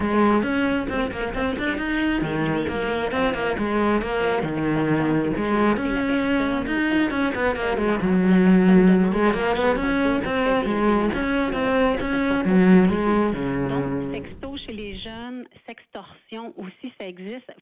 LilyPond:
\new Staff \with { instrumentName = "cello" } { \time 4/4 \tempo 4 = 135 gis4 cis'4 c'8 ais8 c'8 d'8 | dis'4 dis4 ais4 c'8 ais8 | gis4 ais4 dis2 | gis4 cis'2 dis'4 |
cis'8 b8 ais8 gis8 fis2~ | fis8 gis8 ais8 b8 cis'4 c'4 | gis4 cis'4 c'4 cis'4 | fis4 gis4 cis2 | }